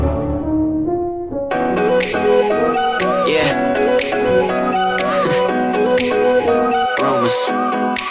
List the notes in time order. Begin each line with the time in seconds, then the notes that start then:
0.00 C#4
0.42 D#4
0.86 F4
1.31 C#4
1.69 F#3
2.12 G#3
2.56 A#3
2.98 F#3
3.42 C#4
4.28 F#3
5.98 B3
6.43 A#3